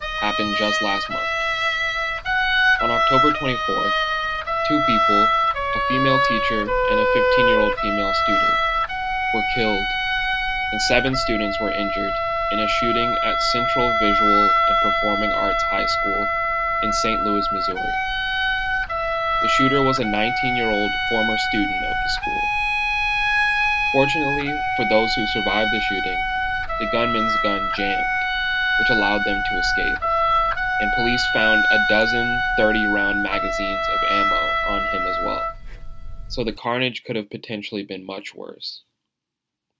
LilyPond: \new Staff \with { instrumentName = "oboe" } { \time 4/4 \tempo 4 = 54 dis''4 e''4 fis''8 e''8 dis''4 | e''4 cis''4 b'4 e''4 | fis''2 e''2~ | e''1 |
fis''4 e''4 fis''2 | gis''2 fis''2 | e''4 fis''2 e''8 fis''8~ | fis''2 e''2 | }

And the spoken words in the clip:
happened just last month. On October 24th, two people, a female teacher and a 15 year old female student, were killed, and seven students were injured in a shooting at Central Visual and Performing Arts High School in St. Louis, Missouri. The shooter was a 19 year old former student of the school. Fortunately for those who survived the shooting, the gunman's gun jammed, which allowed them to escape, and police found a dozen 30 round magazines of ammo on him as well. So the carnage could have potentially been much worse.